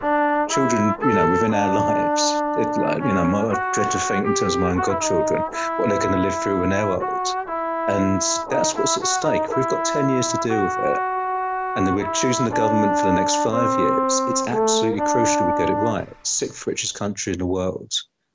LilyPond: \new Staff \with { instrumentName = "trombone" } { \time 4/4 \tempo 4 = 120 d'4 e'4 a'4 d'4~ | d'2 cis'4 fis'4~ | fis'8 g'4 fis'16 e'16 dis'4 e'4~ | e'2 fis'4 e'4~ |
e'4 dis'8 e'8 fis'8 dis'8 e'4~ | e'4 fis'2. | e'4 d'2 c'4~ | c'4 a4 d'2 | }